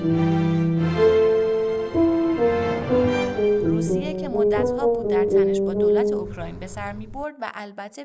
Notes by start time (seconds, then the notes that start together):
0.00 E3
0.96 A3
1.94 E4
2.37 A#3
2.89 B3
3.35 G#3
3.62 E3
3.87 F#3
4.32 G#3
4.56 B3
4.80 A#3
5.03 G#3
5.30 G3
5.73 G#3